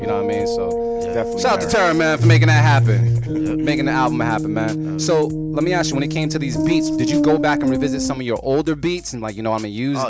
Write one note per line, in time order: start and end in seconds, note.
0.00 2.18 A#3
2.18 3.26 A#2
3.26 6.53 D#3
6.54 7.07 D#4
7.07 7.62 D4
7.62 8.16 C4